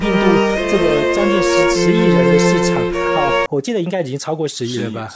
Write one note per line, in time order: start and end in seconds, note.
0.00 0.56 G3
0.00 0.56 G4
0.00 0.56 A#4
0.00 1.17 D#5
0.56 1.17 A3
0.56 3.46 F4
0.56 1.43 C5
1.17 1.74 A#3
1.17 1.75 C#5
1.48 1.74 A#4
1.74 2.91 F3
1.74 2.91 A4
1.74 2.92 C5
2.91 3.46 A#3
2.91 3.46 A#4
2.91 3.46 C#5